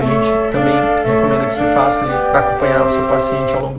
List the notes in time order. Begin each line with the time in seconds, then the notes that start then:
0.00 A3 A4 C#5 E5
0.53 D4 D5 F5
1.04 A3 C#5 E5
1.54 D4 D5 F5
2.06 B3 G4 G5
2.58 C4 C5 E5